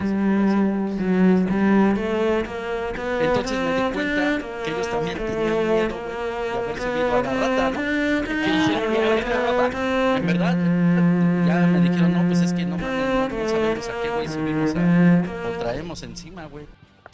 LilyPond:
\new Staff \with { instrumentName = "cello" } { \time 4/4 \tempo 4 = 122 g2 fis4 g4 | a4 ais4 b4 c'4 | d'4 ais4. a4. | ais4.~ ais16 b4 c'4 d'16~ |
d'8. dis'4 a4 b4 c'16~ | c'8. f2.~ f16~ | f2 c'4 a4 | ais4 dis4 f4 ais4 | }